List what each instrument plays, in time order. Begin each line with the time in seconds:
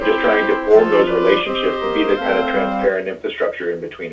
0.00 bassoon C4, clarinet E4, oboe G4, flute C5
0.73 bassoon F3, clarinet F4, oboe A4
1.06 oboe B4, flute D5
1.44 bassoon C4, clarinet G4, oboe C5, flute D#5
1.80 bassoon A#3
2.16 bassoon A3, clarinet C4, flute F5
2.53 bassoon G3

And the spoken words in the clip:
just trying to form those relationships and be the kind of transparent infrastructure in between